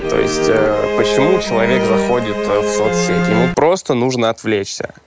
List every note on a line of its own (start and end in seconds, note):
0.00 0.72 D#3
0.00 0.69 A#3
0.00 0.71 G4
0.00 2.82 D#5
0.69 1.44 G#3
0.69 1.40 G#4
0.69 1.42 C5
1.45 2.13 G3
1.45 2.15 A#4
1.45 2.11 A#4
2.11 2.84 G#3
2.11 3.54 G#4
2.11 3.52 C5
2.82 3.54 F3
2.82 3.53 F5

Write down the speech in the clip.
То есть э, почему человек заходит э, в соцсети? Ему просто нужно отвлечься.